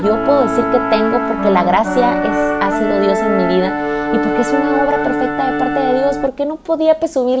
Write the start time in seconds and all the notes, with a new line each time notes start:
0.00 A2 C#4 E4 A4
0.89 A3
1.36 G3
1.82 F#3 D4 F#4 D5
2.25 D3
2.69 A3 A4 E5
3.16 C#4
3.57 D3 D4 F#5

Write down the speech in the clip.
yo puedo decir que tengo porque la gracia es, ha sido Dios en mi vida? y porque es una obra perfecta de parte de Dios, ¿por qué no podía presumir